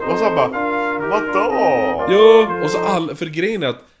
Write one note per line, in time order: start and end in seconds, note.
0.00 0.53 C4
0.00 0.50 D#4
0.00 0.52 A4
0.00 0.49 C5
0.52 1.02 D4
0.52 1.01 F4
0.52 1.72 A#4
0.52 0.99 F5
0.99 1.26 D#4
0.99 1.26 G4
0.99 1.48 A#4
1.26 1.47 D4
1.26 1.50 F4
1.47 1.96 C4
1.47 1.98 D#4
1.47 1.99 D#5
1.72 1.97 A4
1.98 2.46 A#3
1.98 2.72 F4
1.98 2.47 A#4
1.98 2.48 D5
2.46 2.95 F3
2.46 2.97 A4
2.46 2.97 C5
2.72 2.97 D#4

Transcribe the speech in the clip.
och så han bara Vadå? Jo, och så all, för grejen är att